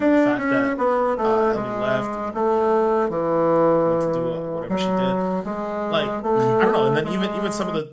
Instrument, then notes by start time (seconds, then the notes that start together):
bassoon
0.00 D4
0.37 C#4
0.77 B3
1.17 A3
1.54 G#3
2.34 A3
3.09 E3
4.69 F#3
5.44 G#3
6.22 A3
7.03 G#3